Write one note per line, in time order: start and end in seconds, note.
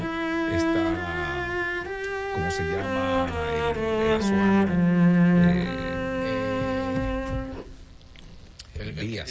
0.00 0.94 E4
0.95 1.85 F4
1.85 2.79 G4
2.81 3.28 C4
3.28 3.75 A#3
3.75 4.20 A3
4.20 4.67 G3
4.67 5.61 F3
5.64 7.52 C4